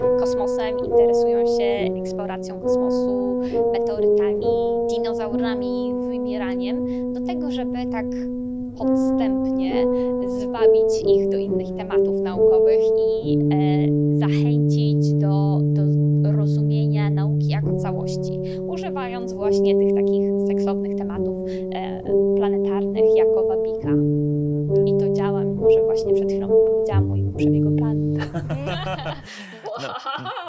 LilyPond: \new Staff \with { instrumentName = "tuba" } { \time 4/4 \tempo 4 = 68 b4 ais4 fis4 b4 | ais8 gis8 ais4 b2~ | b2 c'4 b4 | a8 g8 fis8 g8 a4 d4~ |
d1 | fis2 g2 | fis4 g4 a4 d4 | g4 a8 g8 a8 g,8 d4 | }